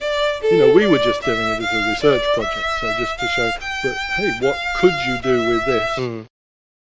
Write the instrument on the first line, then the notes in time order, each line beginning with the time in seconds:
violin
0.00 D5
0.42 A4
0.81 D5
1.22 E5
1.60 F5
2.01 D5
2.40 E5
3.17 F5
3.61 G5
4.42 F5
5.22 E5